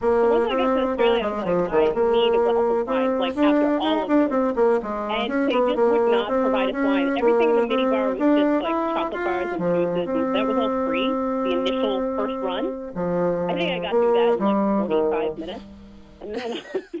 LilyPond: \new Staff \with { instrumentName = "bassoon" } { \time 4/4 \tempo 4 = 125 ais4 c'4 ais8 gis8 f8 dis8 | ais2 c'4 d'4 | dis'8 d'8 c'8 ais8 gis4 cis'8 b8 | ais4 c'4 cis'4 ais4 |
c'4 d'4 e'4 f'4 | f4 c'2.~ | c'2. f4~ | f4 ais4 g4 dis4 | }